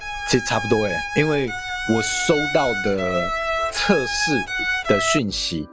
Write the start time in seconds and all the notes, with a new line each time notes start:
0.00 G#5
1.46 F#5
2.98 E5
3.74 G#5
4.46 F#5
4.84 E5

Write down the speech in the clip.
其实差不多诶，因为我收到的测试的讯息，